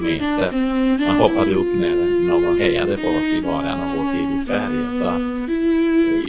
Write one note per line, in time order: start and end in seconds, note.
0.00 0.19 E4
0.19 0.44 D4
0.51 0.99 C4
0.99 1.24 D4
1.27 1.52 E4
1.53 2.94 F4
2.97 3.42 D#4
3.42 4.45 C#4
4.47 5.48 B3
5.48 6.24 E4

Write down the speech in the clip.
meter. Man hoppade upp när någon hejade på oss i början av vår tid i Sverige. Så att eh,